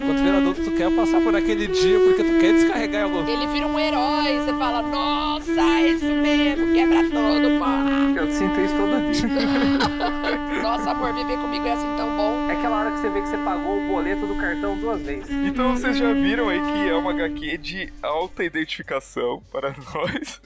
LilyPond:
\new Staff \with { instrumentName = "viola" } { \time 4/4 \tempo 4 = 110 cis'4 e'2 fis'4 | e'4 d'2.~ | d'2 e'4 d'4 | e'4 d'4 cis'4 d'4~ |
d'4 cis'4 d'2~ | d'1~ | d'1 | cis'8 b8 cis'4 d'2 | }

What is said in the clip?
Quando tu vê adulto, tu quer passar por aquele dia porque tu quer descarregar em algum. Ele vira um herói, você fala, nossa, é isso mesmo, quebra tudo, porra. Eu sinto isso todo dia. Nossa, amor, viver comigo é assim tão bom. é aquela hora que você vê que você pagou o boleto do cartão duas vezes. Então vocês já viram aí que é uma HQ de alta identificação para nós.